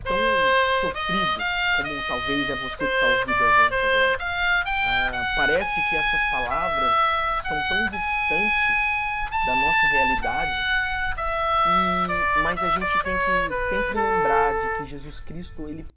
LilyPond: \new Staff \with { instrumentName = "oboe" } { \time 4/4 \tempo 4 = 129 c''2 dis''4 f''4 | dis''2 c''4 d''4 | c''4 f''4 g''4 fis''4 | gis''2 e''2 |
fis''4 gis''2. | a''2 fis''2 | e''2 d''4 e''8 d''8 | cis''4 b'4 a'2 | }